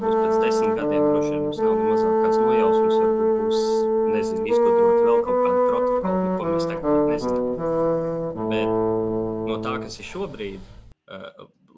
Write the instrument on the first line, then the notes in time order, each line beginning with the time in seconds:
bassoon
0.00 A3
0.77 D3
1.55 A3
4.47 A#3
5.23 B3
6.02 F#3
6.40 E3
6.81 D3
7.18 B2
7.57 E3
8.33 A2